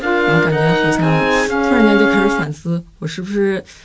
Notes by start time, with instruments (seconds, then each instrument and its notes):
0.00 cello D4, saxophone F4, horn A#4, oboe F5
0.50 cello D#4, saxophone D#4, oboe F#5
1.01 cello C4, horn G#4, oboe G#5
1.46 cello C#4, saxophone C#4, oboe F5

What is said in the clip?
然后感觉好像突然间就开始反思，我是不是